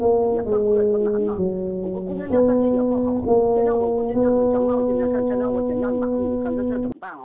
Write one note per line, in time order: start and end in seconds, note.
0.00 0.45 A#3
0.45 1.36 G#3
1.36 2.29 F#3
2.30 3.22 B3
3.26 4.13 A#3
4.13 6.90 B3